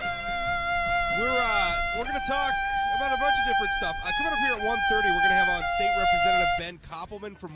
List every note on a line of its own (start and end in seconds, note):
0.00 2.03 F5
2.05 4.04 G5
4.04 4.55 G#5
4.58 5.60 G5
5.60 6.59 F5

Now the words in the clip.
We're uh, we're to talk about a bunch of different stuff. Uh, coming up here at 1.30, we're to have on State Representative Ben Koppelman from